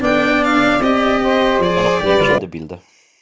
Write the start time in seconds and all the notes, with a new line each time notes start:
0.00 B3 D4 D5 G5
0.43 F5
0.80 C4 G4 D#5
1.22 C5
1.58 F3 G#4 D5
2.01 G3 G4 B4
2.20 F4